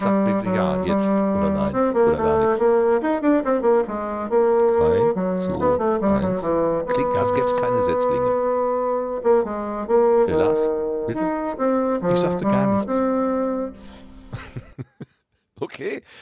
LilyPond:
\new Staff \with { instrumentName = "bassoon" } { \time 4/4 \tempo 4 = 140 g4 fis4 g2 | c'8 ais8 a4 ais4 dis'8 d'8 | c'8 ais8 gis4 ais2 | fis4 b8 a8 g8 fis8 e4 |
b1~ | b4. ais8 gis4 ais4 | dis2 dis'4 c'4 | f4 g4 c'2 | }